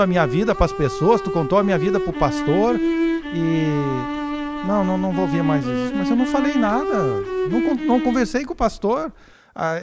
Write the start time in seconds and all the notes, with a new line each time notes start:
0.00 F#4
0.53 G4
1.57 F#4
2.14 D4
2.67 E4
3.22 D4
5.10 C#4
5.63 B3
5.90 C#4
6.17 D4
6.70 G4
7.25 F#4
7.50 E4
7.76 D#4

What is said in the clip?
a minha vida para as pessoas, tu contou a minha vida para o pastor e não, não, não vou ver mais isso. Mas eu não falei nada, não, não conversei com o pastor. Ah,